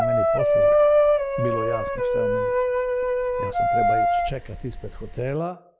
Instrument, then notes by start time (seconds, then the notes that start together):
flute
0.00 E5
0.38 D5
1.18 C#5
1.97 B4
3.52 F5